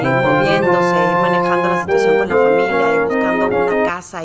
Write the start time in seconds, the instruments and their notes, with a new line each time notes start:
0.00 tuba C3, trombone E4, horn C5, trumpet G5
0.23 tuba D3, trombone F4
0.43 tuba E3, trombone G4
0.61 tuba F3, trombone F4, trumpet A5
1.43 trumpet G#5
1.86 tuba G3, trombone A#3, horn A#4, trumpet G5
2.27 tuba A3, trombone C4, horn C5, trumpet F5
2.69 tuba A#3, trombone C#4, horn A#4
3.09 tuba C4, trombone D#4, trumpet D#5
3.30 horn G#4
3.50 tuba C#4, trombone C#4, trumpet F5
3.69 tuba C4, trombone D#4, trumpet D#5